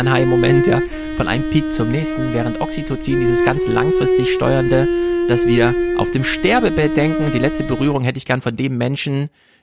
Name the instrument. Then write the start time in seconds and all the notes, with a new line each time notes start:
viola
0.01 F4
0.89 D#4
3.10 F4
3.54 F#4
4.43 F4
6.17 D#4